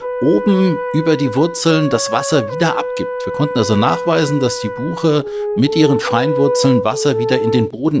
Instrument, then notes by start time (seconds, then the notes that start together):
horn
0.00 B4
1.67 C#5
2.48 B4
5.20 G#4
5.64 A4
6.03 B4
6.89 A4